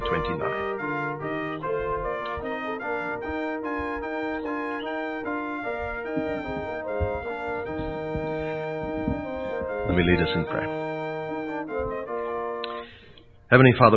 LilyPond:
<<
  \new Staff \with { instrumentName = "trumpet" } { \time 4/4 \tempo 4 = 149 d''4 dis''4 f''4 dis''4 | c''4 d''4 dis''4 f''4 | g''4 gis''4 g''4 gis''4 | g''4 f''2 g''4~ |
g''4 f''2 g''4~ | g''1 | f''2 g''2~ | g''4 f''8 dis''8 d''2 | }
  \new Staff \with { instrumentName = "horn" } { \time 4/4 ais'1 | c''4. ais'4 a'8 ais'4~ | ais'1~ | ais'2 d''4 dis''4 |
gis'8 ais'8 c''4 ais'2~ | ais'2. c''4~ | c''4 ais'2.~ | ais'4 c''4 ais'2 | }
  \new Staff \with { instrumentName = "trombone" } { \time 4/4 f'4 g'4 f'4 g'4 | f'2 dis'4 d'4 | dis'4 f'4 dis'4 f'4 | dis'4 f'4 ais'2 |
dis'2 d'4 dis'4~ | dis'1~ | dis'4 d'4 dis'2~ | dis'8 d'8 c'4 f'2 | }
  \new Staff \with { instrumentName = "tuba" } { \time 4/4 ais4 g4 d4 dis4 | a4 ais4 c'4 ais4 | dis'4 d'4 dis'4 d'4 | dis'4 d'4 ais4 dis'8 d'8 |
c'8 ais8 gis4 ais4 dis4~ | dis2 dis'8 d'8 c'8 ais8 | gis4 ais4 dis2 | dis'4 a4 ais2 | }
>>